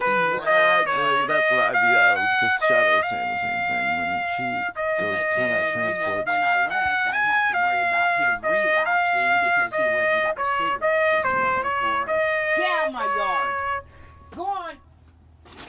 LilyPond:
\new Staff \with { instrumentName = "trumpet" } { \time 4/4 \tempo 4 = 139 b'4 dis''4 cis''4 dis''4 | f''4 fis''4 dis''4 f''4~ | f''2. dis''4~ | dis''2~ dis''8 f''4 fis''8~ |
fis''8 gis''4 f''2 dis''8~ | dis''8 f''2 dis''4. | cis''4 dis''4 c''4 cis''4 | dis''2 cis''2 | }